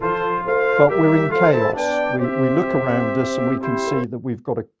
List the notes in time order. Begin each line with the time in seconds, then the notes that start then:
0.00 F3 F4 A4 C5
0.45 A3 C5 F5
0.87 G3 G4 A#4 E5
1.29 A3 F4 C5 F5
1.52 E4 A5
1.73 B3 D4 D5 G5
2.19 C4 G4 C5 E5
3.58 E4 G4 C5
3.86 A#3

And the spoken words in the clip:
but we're in chaos. We, we look around us and we can see that we've got, a,